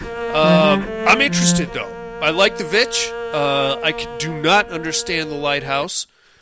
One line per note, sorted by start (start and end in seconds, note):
0.02 0.42 A#3
0.42 0.60 F3
0.60 0.81 G3
0.85 1.26 A3
1.27 1.65 F3
1.65 5.82 A#3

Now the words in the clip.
Um, I'm interested though. I like the Vitch. Uh, I do not understand the Lighthouse